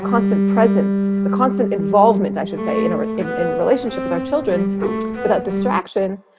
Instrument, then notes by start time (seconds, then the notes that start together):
double bass
0.00 G3
2.57 A3
3.22 B3
3.87 C4
4.50 G3
4.85 A3
5.15 B3
5.47 G3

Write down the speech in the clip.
constant presence, the constant involvement, I should say, in, a, in, in relationship with our children, without distraction,